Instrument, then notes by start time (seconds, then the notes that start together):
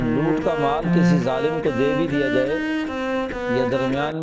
cello
0.00 D#3
0.41 A#3
0.83 F3
1.22 A#3
1.67 C4
2.10 D4
2.47 D#4
2.87 C4
3.32 B3
3.72 C4
3.93 A#3